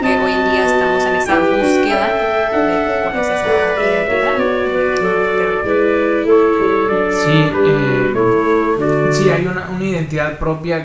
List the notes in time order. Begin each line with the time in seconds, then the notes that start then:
0.00 C4 F#4 D#5 A5
0.63 B3
1.26 E4 G4 B4 G5
1.59 D4 F#4
1.88 C#4 A4 E5
2.20 A3
2.51 D4 F#5
2.85 C#4
3.13 B3 B4 D5
3.45 A3
3.76 G#3 E5
4.06 A#3 F#4 C#5
4.36 B3 D5
4.72 B4
4.99 F#3 A4
5.63 G#3 E4 B4
6.24 A3 A4 C#5
6.60 G3
6.88 F#3 D4 D5
7.50 G3 G4 B4
7.83 F#4
8.13 A3 E4 C#5
8.76 D3 F#4 D5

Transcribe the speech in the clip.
que hoy en día estamos en esa búsqueda de cuál es esa identidad, ¿no? De, del hombre, creo yo. Sí, eh, sí, hay una, una identidad propia